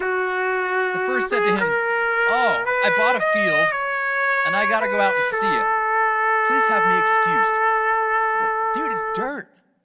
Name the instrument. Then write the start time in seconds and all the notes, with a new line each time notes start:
trumpet
0.00 F#4
1.30 G#4
1.60 A#4
2.65 B4
3.19 D#5
3.71 C#5
4.79 B4
5.32 A4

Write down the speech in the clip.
The first said to him, Oh, I bought a field and I got to go out and see it. Please have me excused. Wait, dude, it's dirt.